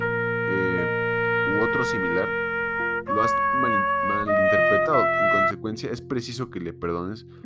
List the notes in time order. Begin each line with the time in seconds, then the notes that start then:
0.00 A#4
3.06 C#5
4.26 D#5
4.92 E5